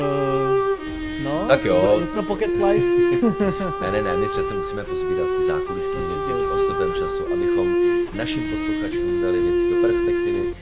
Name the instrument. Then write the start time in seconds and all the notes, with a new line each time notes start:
viola
0.00 G4
0.78 D#4
2.44 F4
3.22 G4
4.86 F#4
5.66 G4
7.26 F4
8.14 D#4
8.91 F4